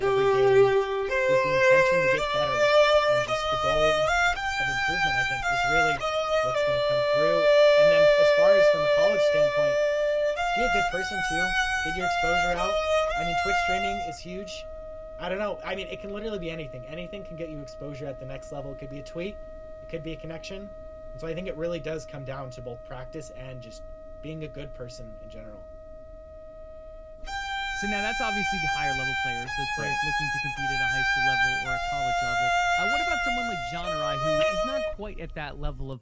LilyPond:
\new Staff \with { instrumentName = "violin" } { \time 4/4 \tempo 4 = 55 g'4 c''4 d''4 dis''8. f''16 | g''4 f''8 dis''8 d''2~ | d''4. f''8 fis''4 f''8 dis''8 | f''4 dis''2.~ |
dis''1~ | dis''1~ | dis''4 g''2 gis''4 | g''4 f''2 dis''4 | }